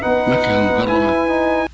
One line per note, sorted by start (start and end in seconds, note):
0.00 0.87 B3
0.00 0.84 D#4
0.00 1.67 B4
0.00 0.85 F#5
0.87 1.28 E4
0.87 1.67 E4
0.87 1.67 G#5
1.28 1.67 D#4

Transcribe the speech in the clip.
مكة المكرمة.